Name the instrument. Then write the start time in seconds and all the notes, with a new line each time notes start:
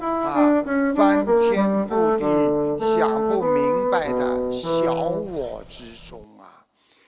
bassoon
0.00 E4
0.33 D4
0.64 C#4
0.94 D4
1.26 A#3
1.55 G3
1.90 A3
2.18 D3
2.78 A3
3.39 B3
4.03 B2
4.62 E3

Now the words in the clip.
啊。翻天覆地、想不明白的小我之中啊！